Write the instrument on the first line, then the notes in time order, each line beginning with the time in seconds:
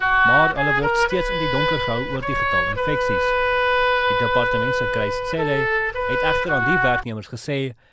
oboe
0.00 F#4
0.56 G#4
0.81 A#4
1.09 B4
2.21 C#5
2.76 B4
5.37 A4
5.94 B4
6.47 F#4